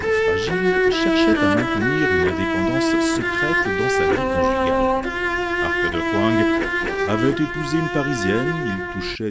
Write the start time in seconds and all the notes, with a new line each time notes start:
0.01 A4
0.50 F#4
0.91 E4
1.36 D4
1.61 E4
1.81 F#4
2.29 E4
3.21 F4
3.65 G4
4.16 C4
5.03 F4
5.93 E4
6.63 F4
6.88 G4
7.10 E4
7.32 F4